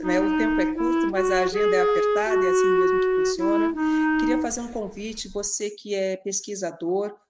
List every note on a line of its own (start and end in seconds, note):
0.00 0.74 D#4
0.74 1.11 E4
1.12 1.49 F#4
1.52 2.26 G#4
2.26 3.35 F#4
3.35 3.72 E4
3.72 4.46 D#4